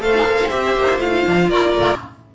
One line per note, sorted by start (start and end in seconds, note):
0.00 0.23 A3
0.00 0.49 A4
0.00 1.49 C5
0.00 0.49 F5
0.23 0.48 A#3
0.49 0.75 C4
0.49 0.98 G4
0.49 0.98 E5
0.75 0.99 A#3
0.98 1.23 A3
0.98 1.95 F4
0.98 1.49 F5
1.27 1.49 F3
1.49 1.74 A#3
1.49 1.95 A#4
1.49 1.95 D5
1.74 1.95 A3